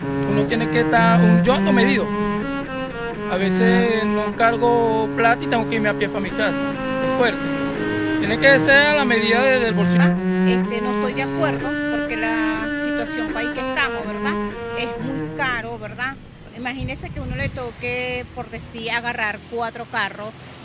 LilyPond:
\new Staff \with { instrumentName = "cello" } { \time 4/4 \tempo 4 = 124 cis4 dis4 f4 g4 | gis4 cis'8 c'8 ais8 gis8 fis4 | gis4 cis2.~ | cis4 cis'4 c'4 cis'4 |
dis'4 dis4 gis2 | f4 fis4 gis4 cis4 | d'4 dis'4 d'4 dis'8 d'8 | c'8 ais8 gis4 ais4 dis4 | }